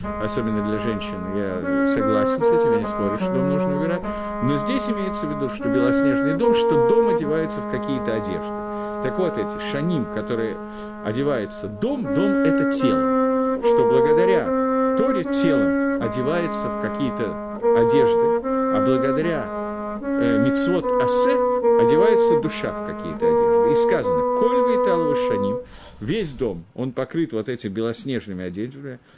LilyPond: \new Staff \with { instrumentName = "bassoon" } { \time 4/4 \tempo 4 = 75 gis2 cis'8 c'8 ais8 gis8 | fis4 gis2 cis'4 | ais4 gis2.~ | gis2. cis'4 |
c'4 ais4 c'4 cis'4 | gis2 ais4 c'4 | gis4 cis'4 b4 ais4 | gis4 ais4 b2 | }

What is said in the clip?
особенно для женщин, я согласен с этим, я не спорю, что дом нужно убирать. Но здесь имеется в виду, что белоснежный дом, что дом одевается в какие-то одежды. Так вот эти шаним, которые одеваются дом, дом– это тело. Что благодаря Торе тело одевается в какие-то одежды, а благодаря э, мицвод асе одевается душа в какие-то одежды. И сказано, коль вейталову шаним, весь дом, он покрыт вот этими белоснежными одеждами,